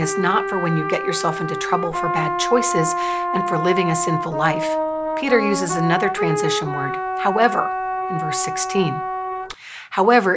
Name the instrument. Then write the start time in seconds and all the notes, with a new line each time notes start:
trombone
0.00 G4
1.92 F4
4.30 D#4
5.25 C#4
5.68 F#4
6.16 G#4
6.65 F#4